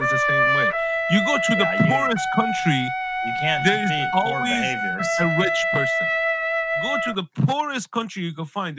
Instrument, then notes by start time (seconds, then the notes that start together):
trumpet
0.00 D5
0.71 E5
2.15 F#5
4.98 E5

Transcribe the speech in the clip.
It's the same way. You go to Yeah, the you- poorest country, You can't There's defeat poor always behaviors. a rich person. Go to the poorest country you can find.